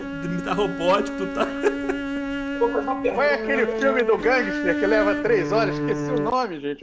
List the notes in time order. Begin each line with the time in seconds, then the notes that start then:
0.00 C#4
3.14 A3
4.20 D4
5.25 D3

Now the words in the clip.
tá robótico, tu tá. Foi aquele filme do gangster que leva três horas? Esqueci o nome, gente.